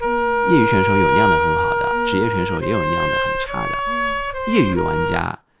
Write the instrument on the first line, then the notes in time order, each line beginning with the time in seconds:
oboe
0.00 A#4
2.60 C5
3.47 C#5
4.34 C5
4.75 A#4